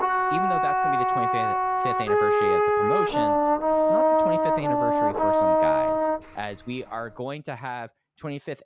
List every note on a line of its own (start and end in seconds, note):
0.00 2.06 F#4
2.06 3.10 G#4
3.11 3.60 D4
3.60 4.61 D#4
4.61 5.13 D4
5.17 6.21 D#4